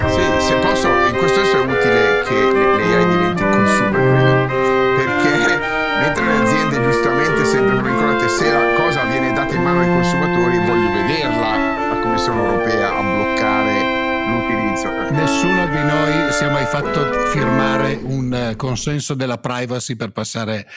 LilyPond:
<<
  \new Staff \with { instrumentName = "oboe" } { \time 4/4 \tempo 4 = 107 c''4. d''8 dis''4 f''4 | dis''8 d''8 dis''4 d''4 c''4 | dis''4 f''4 g''4 f''8 dis''8 | d''4. dis''8 f''4 g''4~ |
g''4 a''2.~ | a''2~ a''8 g''4.~ | g''2. a''4 | f''2 e''8 d''8 c''4 | }
  \new Staff \with { instrumentName = "trumpet" } { \time 4/4 g'2 c''4 d''4 | c''2 b'4 g'4 | c''4. ais'4. c''4 | ais'2 c''4 d''4 |
c''1 | e''4 a'4 d''4 c''4~ | c''2~ c''8 ais'8 a'4~ | a'2 b'4 a'4 | }
  \new Staff \with { instrumentName = "horn" } { \time 4/4 dis'4. f'8 g'4 gis'4 | g'4 gis'8 f'8 d'8 dis'16 d'16 dis'4 | g'4 f'4 dis'8 d'8 c'4 | f'4 g'4 f'2 |
e'4 f'2. | e'4 f'2 e'4~ | e'1 | d'2 b4 e'4 | }
  \new Staff \with { instrumentName = "double bass" } { \time 4/4 c'2. b4 | c'4 f4 g4 c4 | c'4 d'4 dis'4 a4 | ais4 a8 g8 a4 ais4 |
c'4 f2 f'8 e'8 | d'8 cis'8 d'8 c'8 ais4 c'4~ | c'2. cis'4 | d'2 gis4 a4 | }
>>